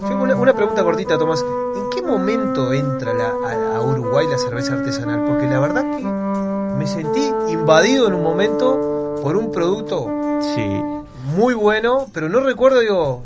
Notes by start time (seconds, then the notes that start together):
0.00 G3
0.51 A3
1.04 B3
2.02 C4
3.02 B3
3.49 A3
4.00 B3
4.51 C#4
5.02 D4
6.01 G3
7.01 A3
8.00 D3
10.03 D4